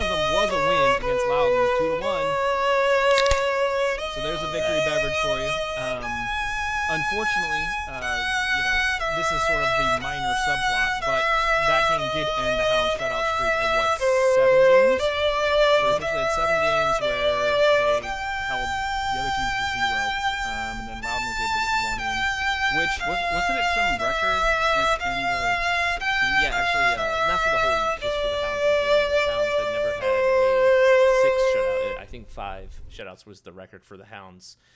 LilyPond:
\new Staff \with { instrumentName = "violin" } { \time 4/4 \tempo 4 = 60 dis''8 cis''8 b'4 cis''2 | dis''2 gis''2 | fis''4 e''4 fis''4 e''4 | dis''4 e''4 c''4 d''4 |
e''4 d''4 g''2~ | g''4 a''4 g''4 f''4 | e''4 f''4 g''8 f''8 e''4 | d''2 c''2 | }